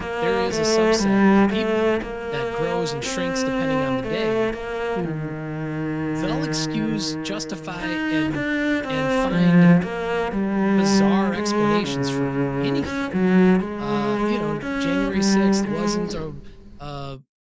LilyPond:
\new Staff \with { instrumentName = "cello" } { \time 4/4 \tempo 4 = 119 ais4 a4 g4 a4 | ais2 c'2 | a4 ais4 dis2~ | dis2.~ dis8 dis'8~ |
dis'8 d'4 c'4 f4 ais8~ | ais8 g2 gis4 cis8~ | cis4. cis'8 fis4 gis4~ | gis4 cis'4 g4 gis4 | }